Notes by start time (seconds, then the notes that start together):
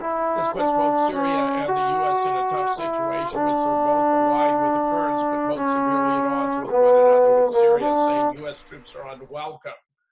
0.00 E4
0.56 D4
1.12 C#4
1.67 F#4
2.77 E4
3.34 D4
5.55 C#4
6.70 B3
7.51 A#3
7.79 D4